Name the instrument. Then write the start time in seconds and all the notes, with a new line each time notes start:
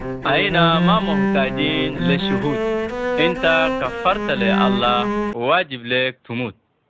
cello
0.00 C3
0.25 D3
0.50 E3
0.72 F3
0.98 G3
1.44 C3
1.98 F3
2.19 G3
2.42 A3
2.89 B3
3.35 C4
3.86 A#3
4.12 G#3
4.35 G3
4.85 G#3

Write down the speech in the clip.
أين ما محتاجين للشهود انت كفرت لله وواجب لك تموت.